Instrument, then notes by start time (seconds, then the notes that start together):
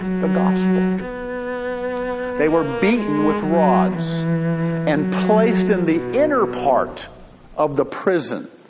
cello
0.00 F#3
1.00 B3
2.47 A#3
2.96 G#3
3.42 F#3
3.95 E3
4.94 F#3
5.90 B2